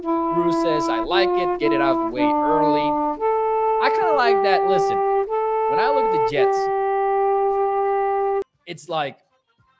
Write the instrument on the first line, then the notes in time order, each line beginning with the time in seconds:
saxophone
0.00 E4
1.06 F4
1.57 E4
2.12 D4
3.17 A4
4.20 G4
5.26 A4
6.32 G4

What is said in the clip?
Bruce says, I like it. Get it out of the way early. I kind of like that. Listen, when I look at the Jets, it's like